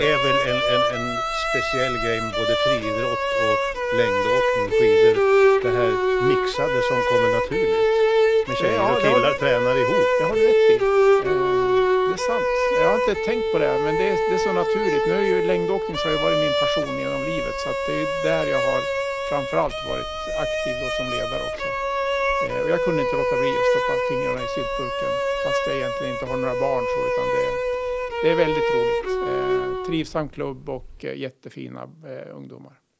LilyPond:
\new Staff \with { instrumentName = "violin" } { \time 4/4 \tempo 4 = 64 cis''8 d''8 e''4. d''8 cis''4 | b'4 a'8 g'8 fis'4 b'4 | a'4 cis''4 b'4 a'8 g'8 | fis'4 b'4 a'2~ |
a'4 d''4 cis''2~ | cis''4 dis''2 cis''4 | b'2 cis''2 | b'2 ais'4 fis'4 | }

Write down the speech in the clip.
Det är väl en, en, en speciell grej med både friidrott och längdåkning med skidor. Det här mixade som kommer naturligt. Med tjejer Ja, och har killar du- tränar ihop. Det har du rätt i. Eh, det är sant. Jag har inte tänkt på det, men det är, det är så naturligt. Nu är ju längdåkning så har ju varit min passion genom livet, så att det är där jag har framförallt varit aktiv då som ledare också. Eh, och jag kunde inte låta bli att stoppa fingrarna i syltburken, fast jag egentligen inte har några barn så, utan det, det är väldigt roligt. Eh, trivsam klubb och eh, jättefina eh, ungdomar.